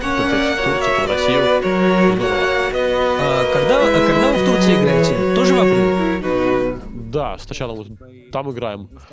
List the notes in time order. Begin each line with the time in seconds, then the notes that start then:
0.00 A#3 C#4 C#5 F#5
0.28 D5
0.56 F#4 C#5
0.81 E5
1.06 B3 B4 D5
1.61 F#3 A#4 C#5
2.17 A#3 C#5 F#5
2.71 B3 B4 D#5
3.24 A#3
3.79 G#3 E4 E5
4.32 F#3 F#4 D#5
4.61 G#4
4.85 E3 C#5
5.15 F#3 F#4
5.67 A#4
5.97 E4
6.20 B2 D#4 F#4 B4